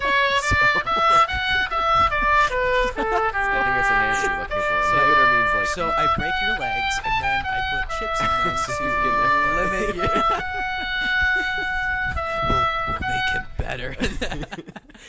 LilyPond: \new Staff \with { instrumentName = "oboe" } { \time 4/4 \tempo 4 = 143 cis''4 d''4 e''4 fis''4 | e''4 d''4 b'4 a'4 | g'2~ g'8. d''4~ d''16~ | d''4.~ d''16 e''4 fis''4 g''16~ |
g''8. a''8 g''8 fis''4 e''4~ e''16~ | e''8. d''2. e''16~ | e''8. fis''2.~ fis''16~ | fis''4 e''2 fis''4 | }